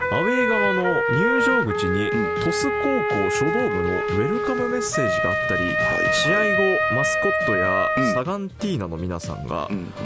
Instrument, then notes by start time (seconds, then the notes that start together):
trumpet
0.00 B4
0.83 A#4
1.68 G#4
4.92 D#5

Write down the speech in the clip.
アウェー側の入場口に、うん。鳥栖高校書道部のウェルカムメッセージがあったり、はい。試合後マスコットやうん。サガンティーナの皆さんが、うんうん。